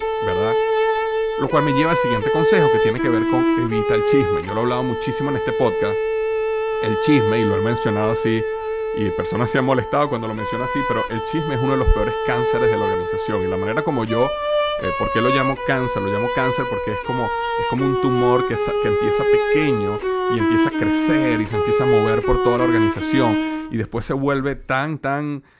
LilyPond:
\new Staff \with { instrumentName = "violin" } { \time 4/4 \tempo 4 = 81 a'2 b'4 a'4 | e'4 gis'4 a'2~ | a'1~ | a'2 b'4 a'4~ |
a'2. d''4 | cis''4 b'2 ais'4 | fis'4 gis'2 fis'8 e'8 | dis'4 gis'4 fis'8 e'8 dis'4 | }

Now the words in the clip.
¿verdad? Lo cual me lleva al siguiente consejo que tiene que ver con evita el chisme. Yo lo he hablado muchísimo en este podcast. El chisme, y lo he mencionado así, y personas se han molestado cuando lo menciono así, pero el chisme es uno de los peores cánceres de la organización. Y la manera como yo, eh, ¿por qué lo llamo cáncer? Lo llamo cáncer porque es como, es como un tumor que, que empieza pequeño y empieza a crecer y se empieza a mover por toda la organización y después se vuelve tan, tan